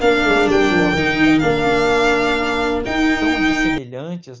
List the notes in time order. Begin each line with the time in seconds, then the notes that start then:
0.00 A#3 D4 A#4 F5
0.23 G#3
0.48 G3 G5
0.70 F3
0.94 D#3 D#4
1.38 A#3 D4 F5
2.85 D#4 G5